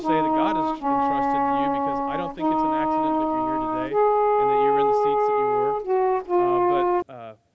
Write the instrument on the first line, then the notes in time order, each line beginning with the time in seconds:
saxophone
0.00 D#4
0.77 C#4
2.35 D#4
3.89 G#4
5.82 F#4
6.25 F4